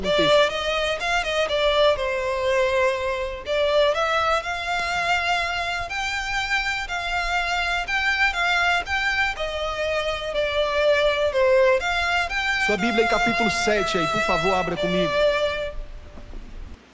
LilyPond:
\new Staff \with { instrumentName = "violin" } { \time 4/4 \tempo 4 = 122 d''4 dis''4 f''8 dis''8 d''4 | c''2. d''4 | e''4 f''2. | g''2 f''2 |
g''4 f''4 g''4 dis''4~ | dis''4 d''2 c''4 | f''4 g''4 f''2 | e''2 d''2 | }